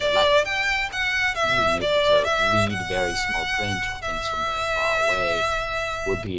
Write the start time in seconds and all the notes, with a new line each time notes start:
0.00 D5
0.44 G5
0.92 F#5
1.34 E5
1.81 D5
2.24 E5
2.69 F#5
4.01 E5